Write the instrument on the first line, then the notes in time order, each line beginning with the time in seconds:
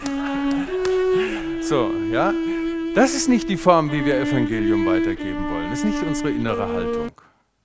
viola
0.02 C#4
0.67 F#4
1.28 E4
3.87 D4
4.50 E4
5.18 D4
6.45 A#3